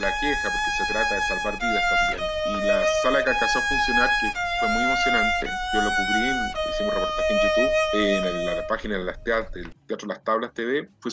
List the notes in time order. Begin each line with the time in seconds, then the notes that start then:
0.00 G#5
1.59 F5
2.17 D#5
3.26 G#5
4.34 F5
5.45 F#5
6.54 D#5